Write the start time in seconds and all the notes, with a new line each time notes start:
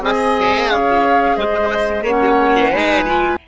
0.00 C4 G#4 D#5 G#5
0.69 C#4 C#5 F5
1.36 G#3 C5 D#5
2.02 A#3 C#4 C#5 F#5
2.71 G#3 D#4 B4 G#5
3.05 F4